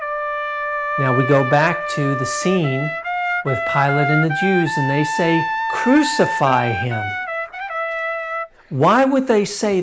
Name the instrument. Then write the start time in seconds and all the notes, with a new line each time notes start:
trumpet
0.00 D5
2.62 E5
3.04 F5
3.45 E5
3.87 F5
4.29 G5
4.65 A5
6.45 G5
6.89 F#5
7.27 E5
7.52 F#5
7.60 G5
7.69 E5